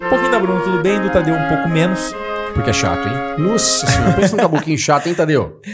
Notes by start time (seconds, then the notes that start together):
0.00 F3 F4 A4 C5
0.42 A#3 A#4 C#5
0.84 C4 D#4 G#4 D#5
1.06 F5
1.18 F#5
1.26 C#4 F5
1.68 C4 D#4 D#5
2.10 G#3 G#4 C5
2.52 C#4 C#5 F5
3.36 C4 D#5
3.78 C#4 C#5 F5
4.03 C5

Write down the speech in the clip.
Um pouquinho da Bruna tudo bem, do Tadeu um pouco menos. Porque é chato, hein? Nossa senhora, pensa num cabuquinho chato, hein, Tadeu?